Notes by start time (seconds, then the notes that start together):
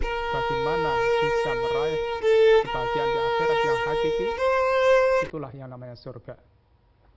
0.02 A#4
2.21 A4
2.65 A#4
4.37 C5